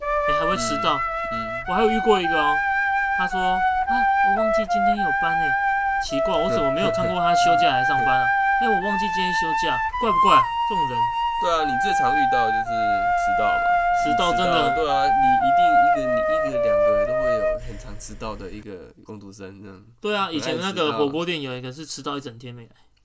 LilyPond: \new Staff \with { instrumentName = "flute" } { \time 4/4 \tempo 4 = 109 d''4 e''2 fis''4 | g''2 fis''4 g''4 | e''8 f''8 g''2 e''4~ | e''4 f''4 g''2 |
a''2 b''16 c'''8. ais''4~ | ais''4 g''2 f''4~ | f''2. g''4 | f''4 dis''4 d''4 dis''4 | }